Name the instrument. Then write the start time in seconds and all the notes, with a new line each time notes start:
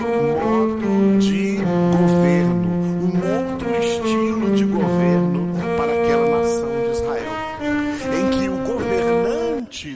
double bass
0.00 A#3
0.41 A3
0.81 G3
1.63 F3
3.21 C4
3.61 A#3
4.01 A3
4.40 G3
4.80 F3
5.61 A#3
7.21 D#4
7.59 D4
7.99 C4
8.81 A#3